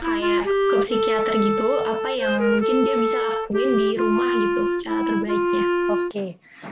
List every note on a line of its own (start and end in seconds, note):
0.01 0.21 E4
0.21 0.42 F4
0.44 0.87 G4
0.87 2.18 A4
2.18 2.39 C5
2.39 2.60 A#4
2.60 3.48 A4
3.51 3.95 G4
3.95 4.82 F4
4.84 5.25 E4
5.25 6.11 F4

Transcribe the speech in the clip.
kayak ke psikiater gitu, apa yang mungkin dia bisa lakuin di rumah gitu, cara terbaiknya? Oke. Okay.